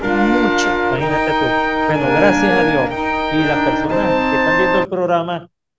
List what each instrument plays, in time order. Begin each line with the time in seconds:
0.00 double bass D4, saxophone F4, flute A#4, oboe F5
0.97 saxophone D#4, double bass D#4, oboe G5
1.94 saxophone A#3, double bass D4, oboe G#5
2.89 double bass D#4, saxophone D#4, oboe G5
3.41 double bass D4
3.89 double bass C4, flute C5, oboe A5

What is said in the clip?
como mucho. Imagínate tú. Bueno, gracias a Dios. Y las personas que están viendo el programa,